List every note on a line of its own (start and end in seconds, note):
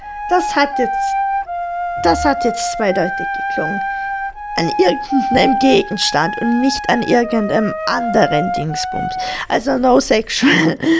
0.00 0.72 G#5
0.72 1.44 G5
1.45 2.86 F5
2.86 4.31 G5
4.34 5.06 G#5
5.08 5.76 G5
5.76 7.20 G#5
7.20 7.92 D#5
7.92 8.65 F5
8.66 9.39 F#5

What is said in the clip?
das hat jetzt, das hat jetzt zweideutig geklungen. An irgendeinem Gegenstand und nicht an irgendeinem anderen Dingsbums. Also no sexual.